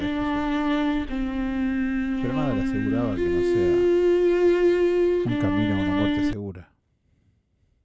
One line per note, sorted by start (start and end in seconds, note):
0.00 1.05 D4
1.09 3.17 C4
3.17 5.27 F4
5.28 6.33 D4